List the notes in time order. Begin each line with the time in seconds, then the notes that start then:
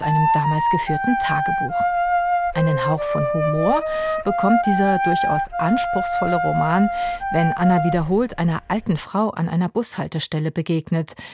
0.00 A5
0.42 A#5
0.85 G5
1.68 F5
2.54 C5
2.96 D5
3.80 D#5
4.24 F5
4.62 G5
5.51 F5
7.19 G5
7.57 F5